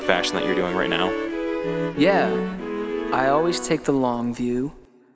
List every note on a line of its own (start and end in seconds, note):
0.00 0.67 B3
0.00 0.66 D4
0.00 0.32 F#4
0.00 0.64 D5
0.33 0.65 G#4
0.65 0.99 C#4
0.65 1.62 E4
0.65 1.29 A4
0.65 1.30 C#5
0.99 1.30 D4
1.30 1.62 E4
1.30 1.94 G#4
1.30 1.95 B4
1.62 1.95 E3
1.62 1.92 D4
1.92 2.59 F#3
1.92 2.24 C#4
1.92 2.57 F#4
1.92 2.59 A4
2.27 2.43 B3
2.44 2.57 A3
2.57 2.89 G#3
2.57 3.84 B3
2.57 3.85 E4
2.57 3.20 G#4
2.89 3.18 A3
3.18 3.82 B3
3.18 3.84 F#4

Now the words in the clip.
fashion that you're doing right now? Yeah, I always take the long view,